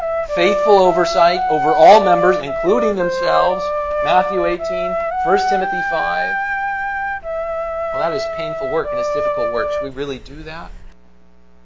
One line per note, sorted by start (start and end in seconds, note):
0.00 0.27 E5
0.28 0.81 D5
0.82 1.34 E5
1.34 1.87 F#5
1.88 2.41 D5
2.46 2.67 E5
2.67 2.94 D5
2.98 3.48 C5
3.48 4.56 D5
4.58 5.10 E5
5.10 5.61 F#5
5.61 7.22 G5
7.22 8.83 E5
8.83 9.90 D5